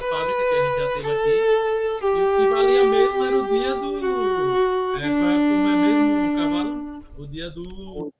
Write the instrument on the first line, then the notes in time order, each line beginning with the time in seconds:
violin
0.00 B4
1.03 A4
2.00 G4
4.00 F#4
5.00 D4